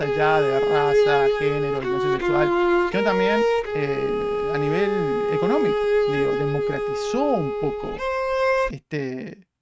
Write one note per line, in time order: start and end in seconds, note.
0.00 1.81 G#4
1.83 2.19 F#4
2.20 2.91 F4
2.91 3.64 A#4
3.64 7.98 G#4
7.98 8.70 C5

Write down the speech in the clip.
allá de raza, género, orientación sexual, sino también eh, a nivel económico. Digo, democratizó un poco este